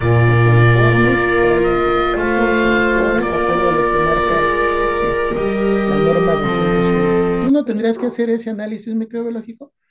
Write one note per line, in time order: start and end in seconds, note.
0.00 1.07 A#2
0.00 5.35 F4
0.00 2.15 A#4
0.00 1.60 D5
1.07 2.15 A#3
1.63 2.16 D#5
2.15 3.21 A3
2.15 3.21 C5
2.15 3.22 F5
3.21 4.28 A#3
3.21 6.42 A#4
3.21 5.35 D5
4.29 5.36 G#3
5.35 6.44 G3
5.35 6.42 G4
5.35 7.49 D#5
6.42 7.50 F3
6.42 7.49 C4
6.42 7.50 A4